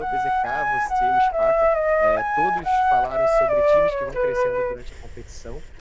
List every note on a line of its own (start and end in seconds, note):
0.00 0.43 F#5
0.44 0.87 G#5
0.88 1.31 F#5
1.32 1.75 E5
1.75 2.16 D#5
2.16 2.60 G#5
2.63 3.07 F#5
3.09 3.49 E5
3.49 3.89 D5
3.89 4.11 C#5
4.14 4.79 B4